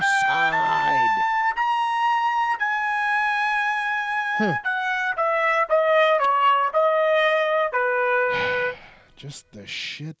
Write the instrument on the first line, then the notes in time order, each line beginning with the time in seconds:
trumpet
0.00 G5
0.51 A5
1.55 A#5
2.59 G#5
4.63 F#5
5.16 E5
5.69 D#5
6.19 C#5
6.73 D#5
7.72 B4